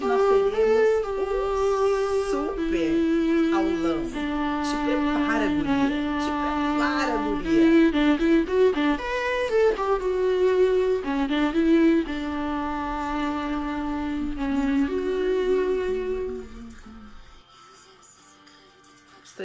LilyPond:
\new Staff \with { instrumentName = "viola" } { \time 4/4 \tempo 4 = 117 g'4 a'4 g'2~ | g'4 e'2. | d'2. cis'8 d'8~ | d'2~ d'8 e'4 d'8 |
e'8 fis'8 d'8 b'4 a'8 g'8 fis'8~ | fis'4. cis'8 d'8 e'4 d'8~ | d'1 | cis'4 fis'2. | }